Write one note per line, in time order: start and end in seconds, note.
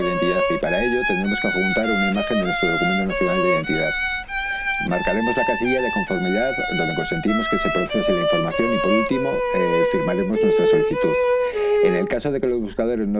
0.00 0.61 C#5
0.65 1.24 G#5
1.24 1.83 F#5
1.83 2.13 F5
2.14 2.44 D#5
2.44 3.05 F5
3.09 3.63 C#5
3.63 4.24 F#5
4.27 4.88 G5
4.90 5.64 A5
5.64 5.78 G5
5.78 6.07 A5
6.07 7.27 F#5
7.27 7.87 E5
7.89 8.50 D5
8.50 9.09 C#5
9.09 10.31 B4
10.34 10.92 A4
10.92 11.52 B4
11.52 12.13 G#4